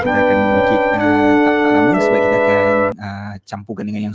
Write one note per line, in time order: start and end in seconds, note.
0.00 0.51 B3
0.00 2.92 D4
0.00 0.97 B4
0.00 0.99 G5
0.51 0.98 C#4
0.98 1.95 D4
0.98 1.96 A4
0.98 1.93 F#5
1.93 2.92 G#3
1.93 2.92 B4
1.93 2.90 E5